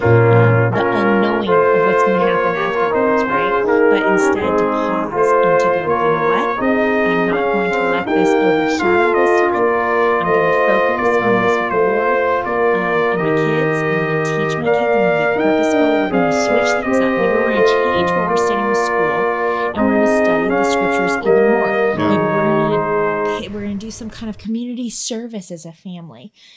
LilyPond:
<<
  \new Staff \with { instrumentName = "trumpet" } { \time 4/4 \tempo 4 = 82 f'4 ais'4 c''4 cis''4 | c''4 ais'4 gis'4 c''4 | cis''4 dis''4 f''4 g''4 | f''8 dis''8 d''4 dis''4 d''4 |
c''4 d''4 dis''2 | f''4 g''4 f''4 dis''4~ | dis''4 d''2 dis''4 | f''4 dis''4 cis''4 c''4 | }
  \new Staff \with { instrumentName = "horn" } { \time 4/4 cis'4 f'4 c''4. ais'8~ | ais'8 gis'4 g'8 dis'4 c''4 | ais'4 gis'2 g'8 ais'8 | a'4 ais'4 c''4 ais'4 |
c''4 ais'2. | d''4 dis''4 d''4 c''4~ | c''4 ais'2 gis'4~ | gis'4 ais'4 gis'8 g'8 gis'4 | }
  \new Staff \with { instrumentName = "trombone" } { \time 4/4 ais4 cis'4 f'4. g'16 f'16 | dis'8 f'8 ais8 dis'16 cis'16 c'4 f'4~ | f'4 dis'4 cis'8 c'8 ais4 | f'1~ |
f'2 g'2 | ais'2 gis'4 g'4 | f'2. dis'4 | cis'4 ais4 dis'2 | }
  \new Staff \with { instrumentName = "tuba" } { \time 4/4 ais,4 ais4 a4 ais4 | c'8 cis'8 dis'4 gis4 a4 | ais4 c'4 cis'4 dis'4 | f'4 ais4 a4 ais4 |
a4 ais4 dis2 | ais4 dis'8 d'8 c'8 b8 c'8 ais8 | a8 f8 ais2 c'4 | cis'4 g4 dis4 gis4 | }
>>